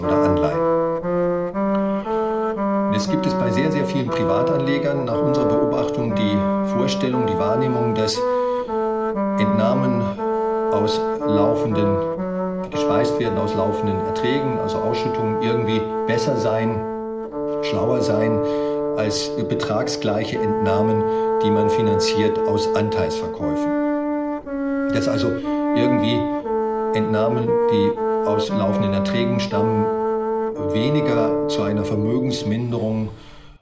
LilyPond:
\new Staff \with { instrumentName = "bassoon" } { \time 4/4 \tempo 4 = 59 d8 e8 f8 g8 a8 g8 fis4 | e4 d4 g4 a4 | b8 a8 g4 a4 d8 e8 | fis8 d8 a2.~ |
a4 d2. | a2. d'4 | cis'4 d'4 a4 ais8 a8 | g4 a4 d2 | }